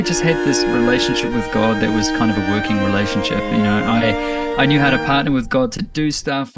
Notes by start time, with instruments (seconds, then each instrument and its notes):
0.00 cello D4, viola F4, violin A#4 G#5
1.30 cello D#4, viola D#4, violin G5
2.32 cello D4
2.65 cello C4, violin C5
2.96 cello A#3
3.28 cello G#3, violin F5
3.92 cello A#3, viola D4, violin A#4
4.59 cello D#3, viola A#3, violin G5